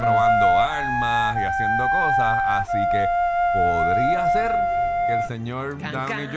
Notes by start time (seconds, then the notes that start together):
0.00 F5
0.67 G#5
1.34 G5
2.67 F5